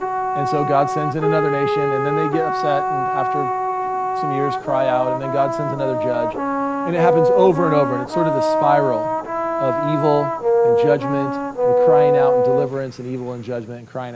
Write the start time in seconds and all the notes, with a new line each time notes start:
0.00 F#4
1.21 G#4
2.32 F#4
4.63 D#4
5.20 E4
5.76 D#4
6.36 C#4
6.92 B3
7.51 C#4
8.08 D#4
9.24 E4
10.40 A#3
10.98 C#4
11.54 B3